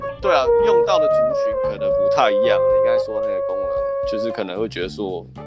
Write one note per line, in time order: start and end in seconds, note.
0.00 0.19 C#5
0.22 0.44 C5
0.44 0.87 A#4
0.87 1.30 D#5
1.31 1.52 C#5
1.52 1.74 C5
1.77 2.21 C#5
2.21 3.05 C5
3.05 4.36 C#5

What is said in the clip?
对啊，用到的族群可能不太一样。你刚才说那个功能，就是可能会觉得说，